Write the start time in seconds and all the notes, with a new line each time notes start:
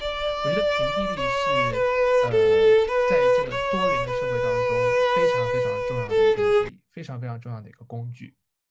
0.00 D5
1.17 C#5
1.72 B4
2.31 A4
2.88 B4
3.51 C#5
4.06 B4
6.08 A4
6.37 G#4